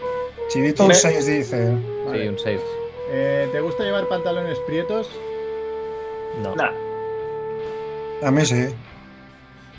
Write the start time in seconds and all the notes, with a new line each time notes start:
0.00 B4
0.37 A#4
0.76 G#4
1.46 F#4
1.82 G#4
2.21 A#4
2.93 B4
5.11 A4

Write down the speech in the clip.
Chivito un Me- 6 dice. Vale. Sí, un 6. Eh, ¿Te gusta llevar pantalones prietos? No. Nah. A mí sí.